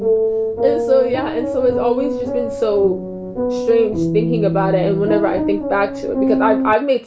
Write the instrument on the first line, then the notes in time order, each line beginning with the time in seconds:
tuba
0.00 A3
0.57 A#3
1.13 D#4
1.40 C#4
1.68 B3
2.25 C#4
2.81 F#3
3.35 B3
3.93 E3
5.06 E4
5.36 D#4
5.60 C#4
6.14 C4